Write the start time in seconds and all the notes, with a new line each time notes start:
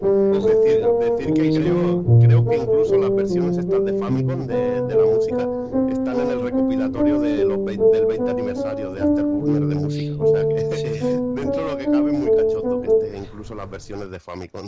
0.02 G3
0.41 A3
0.82 A#3
1.24 D#3
1.63 F3
2.06 A#2
2.46 A#3
2.65 A3
2.88 G3
3.28 F3
3.67 G3
4.08 C3
4.50 B3
4.90 A3
5.29 B3
5.72 C4
6.11 B3
6.51 C4
6.96 D4
7.36 G3
7.78 A3
8.17 B3
8.55 C#4
9.00 D4
9.39 D3
10.19 A3
11.00 B3
11.44 C#4
11.84 D4
12.24 A3
12.63 B3
12.86 A3